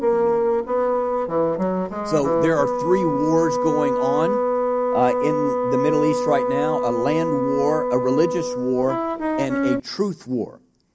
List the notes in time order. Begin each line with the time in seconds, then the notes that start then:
0.00 A#3
0.65 B3
1.27 E3
1.57 F#3
1.89 G#3
2.22 E3
2.54 B3
8.86 E4
9.18 D#4
9.47 C#4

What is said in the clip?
Amen. So, there are three wars going on uh, in the Middle East right now a land war, a religious war, and a truth war.